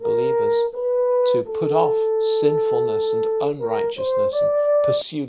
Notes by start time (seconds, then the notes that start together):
0.00 A#4
0.73 B4
1.45 A4
3.59 A#4
3.97 C5
4.32 D5